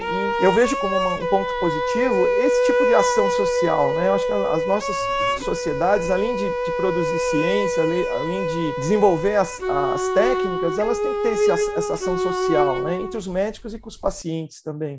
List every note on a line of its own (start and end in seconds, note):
0.00 0.60 A#4
0.62 1.20 C#5
1.20 4.80 B4
4.80 5.40 C#5
5.41 9.59 B4
9.59 10.79 F#4
10.81 12.00 G#4
12.00 13.20 F#4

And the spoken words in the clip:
E eu vejo como uma, um ponto positivo esse tipo de ação social, né? Eu acho que as nossas uhum. sociedades, além de, de, produzir ciência, além de desenvolver as, as técnicas, elas têm que ter esse, essa ação social, né? Entre os médicos e com os pacientes também.